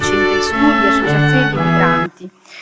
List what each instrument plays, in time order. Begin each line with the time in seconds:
0.00 double bass D4, viola F#4, oboe A4 D5
0.51 double bass A3, viola C#4, oboe E5
1.03 double bass D3, viola D4, oboe F#5
1.30 viola C#4
1.51 double bass E3, viola B3, oboe E5
1.57 oboe G#4